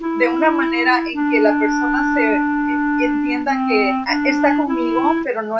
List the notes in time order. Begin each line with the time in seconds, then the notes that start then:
0.00 E4
1.13 D4
3.46 C4
4.08 D4
4.66 E4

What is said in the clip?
de una manera en que la persona se eh, entienda que está conmigo, pero no